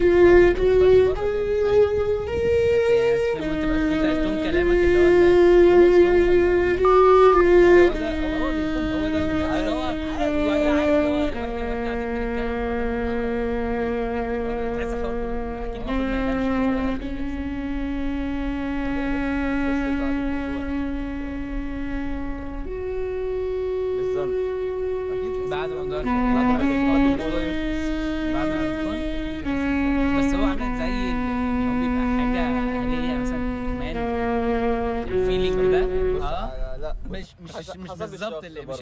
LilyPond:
\new Staff \with { instrumentName = "viola" } { \time 4/4 \tempo 4 = 53 f'8 fis'8 gis'4 ais'4 dis'4 | f'2 fis'8 f'8 dis'4~ | dis'4 d'4 ais2~ | ais2 c'4 cis'4~ |
cis'1 | fis'2. b8 cis'8 | dis'2 cis'4 b4~ | b2 ais4 fis4 | }